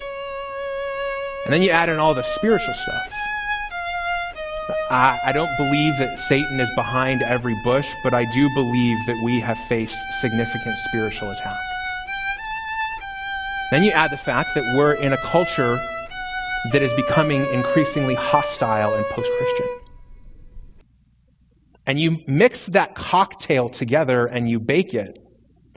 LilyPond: \new Staff \with { instrumentName = "violin" } { \time 4/4 \tempo 4 = 97 cis''2. dis''4 | f''8 fis''8 gis''4 f''4 dis''4 | f''2 fis''4 gis''4 | a''1 |
g''2 fis''4. g''8 | a''4 g''2 fis''4 | e''2 fis''4 d''4 | cis''4 d''4 cis''4 b'4 | }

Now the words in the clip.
And then you add in all the spiritual stuff. I, I, don't believe that Satan is behind every bush, but I do believe that we have faced significant spiritual attack. Then you add the fact that we're in a culture that is becoming increasingly hostile and post Christian. And you mix that cocktail together and you bake it,